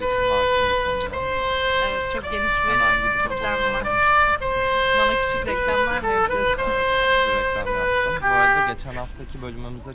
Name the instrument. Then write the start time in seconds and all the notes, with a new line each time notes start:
oboe
0.00 B4
1.11 C5
2.22 D5
3.30 C5
3.83 D5
4.40 C5
5.46 B4
6.02 A4
6.29 B4
6.57 C5
7.65 B4
8.21 G4